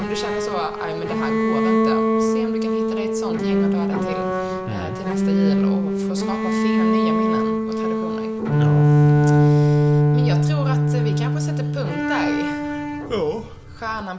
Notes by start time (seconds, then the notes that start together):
0.00 G#3
1.09 A3
3.37 G3
3.96 F#3
5.09 G3
6.21 A3
8.48 D3
11.89 D4